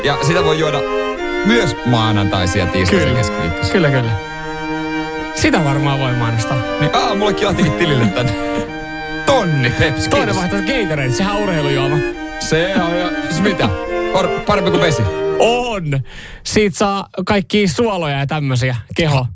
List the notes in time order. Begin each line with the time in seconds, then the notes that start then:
0.00 A#3 G4 A#4 C#5
0.29 G#4
0.57 C4 G#4 C5 D#5
1.16 D4 F4 A#4 F5
1.74 D#4 G5
2.32 C4 C5
2.90 G#3 F5
3.46 A#3 D4 A#4
4.03 D#3 D#4 G5
5.22 D#4
5.53 F5
5.77 G5
6.06 D4
6.36 C4 D4 D5
6.65 B3
6.93 C4 D#4 G4
7.21 A#3
7.52 G#3 C5 F5
8.09 A#3 D4 A#4
8.67 D#3 D#4 G5
10.40 D#4
10.97 D4 F4 A#5
11.25 D#4
11.59 F4
11.84 G#5
12.13 D#4 G5
13.02 D4
13.28 C4 C5
13.59 A#3
13.87 A3 F4 F5
14.14 G4
14.43 A#3 G#4 A#4 D5
15.03 D#3 G4 D#5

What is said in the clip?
Ja sitä voi juoda myös maanantaisia, tiistaisia, Kyllä. keskiviikkoisia. Kyllä, kyllä. Sitä varmaan voi mainostaa. Niin, aa, mulle kilahtikin tilille tänne. Tonni Pepsi. Toinen vaihtoehto Gatorade, sehän on urheilujuoma. Se on jo, siis mitä? Kor, parempi kuin vesi. On! Siitä saa kaikki suoloja ja tämmöisiä keho.